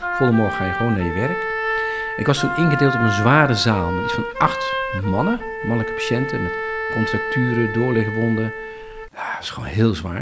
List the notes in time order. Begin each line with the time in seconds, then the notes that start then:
0.00 F4
0.31 G4
0.99 A4
2.34 F4
3.69 A#4
4.34 C5
5.02 A#4
5.39 A4